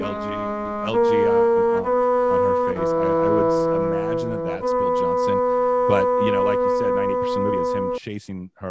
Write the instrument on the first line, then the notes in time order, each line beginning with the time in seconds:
bassoon
0.00 G#3
0.91 A#3
1.83 B3
2.74 E3
4.60 B3